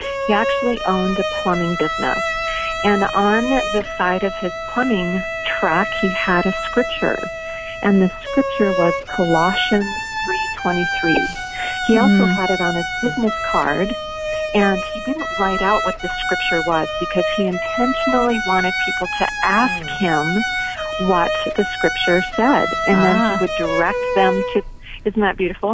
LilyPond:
\new Staff \with { instrumentName = "violin" } { \time 4/4 \tempo 4 = 78 cis''4 dis''4 e''2 | dis''4 e''2.~ | e''2~ e''8. cis''4 fis''16~ | fis''8. a''4 g''4 fis''4~ fis''16~ |
fis''4~ fis''16 e''8 dis''2 e''16~ | e''8. fis''4 dis''4 e''4 fis''16~ | fis''8. gis''4 fis''4~ fis''16 dis''4 | fis''4 e''4. dis''16 cis''16 b'4 | }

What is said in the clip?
he actually owned a plumbing business. And on the side of his plumbing truck, he had a scripture, and the scripture was Colossians 3:23. He also Mhm. had it on his business card, and he didn't write out what the scripture was because he intentionally wanted people to ask him what the scripture said, and then Ah. he would direct them to. Isn't that beautiful?